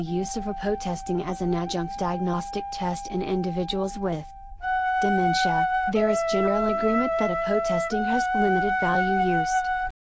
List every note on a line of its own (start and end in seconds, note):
0.00 4.60 G5
4.60 5.92 F#5
5.93 7.90 E5
7.90 9.88 F#5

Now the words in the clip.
use of APO testing as an adjunct diagnostic test in individuals with dementia, there is general agreement that APO testing has limited value used